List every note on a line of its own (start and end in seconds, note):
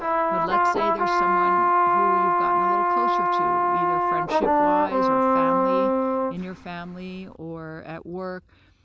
0.00 0.49 E4
0.50 0.75 F4
0.77 0.98 E4
0.98 4.28 F4
4.30 4.42 D#4
4.44 4.90 D4
4.90 6.36 C4